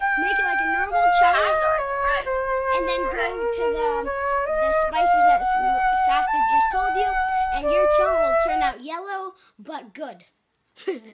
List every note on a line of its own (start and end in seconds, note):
0.00 0.89 G5
0.90 1.34 F5
1.34 1.77 D#5
1.77 2.22 C#5
2.25 3.14 C5
3.15 4.04 A#4
4.04 4.46 C#5
4.46 4.90 D#5
4.94 5.38 F5
5.38 6.26 F#5
6.26 6.71 A5
6.71 7.60 F#5
7.62 8.05 D5
8.05 8.48 E5
8.48 8.70 F#5